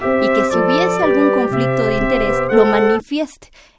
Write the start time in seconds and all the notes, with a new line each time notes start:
0.00 C4 G4 C5 E5
0.49 F3 A4 D5
0.99 G3 G4 B4
1.50 C3 C5 E5
1.97 C4
2.26 B3
2.48 A3 A4 F#5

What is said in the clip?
Y que si hubiese algún conflicto de interés lo manifieste